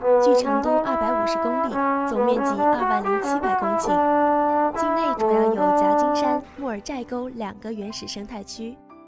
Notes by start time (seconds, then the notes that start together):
0.00 B3
0.43 C#4
0.64 D#4
0.84 E4
1.71 C#4
2.14 B3
2.37 C#4
2.56 D4
2.79 F#4
3.04 G4
3.23 C#4
3.42 F#4
3.62 E4
3.86 D4
4.75 E4
5.17 A3
5.56 D4